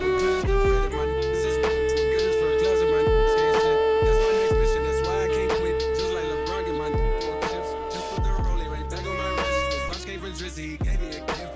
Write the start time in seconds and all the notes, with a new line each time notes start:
0.00 F#4
0.45 G4
0.91 A4
9.03 C#5